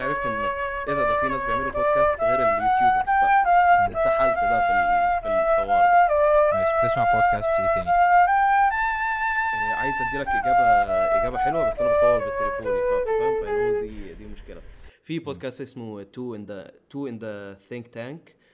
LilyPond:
\new Staff \with { instrumentName = "flute" } { \time 4/4 \tempo 4 = 138 cis''2 d''4 cis''4 | d''4 e''4 fis''4 g''4 | f''4 e''4 f''2 | e''4 f''4 d''4 e''4 |
f''4 e''4 f''4 g''4 | a''2.~ a''8 g''8 | f''4 e''4 fis''8 e''8 d''4 | cis''4 b'4 a'4 gis'4 | }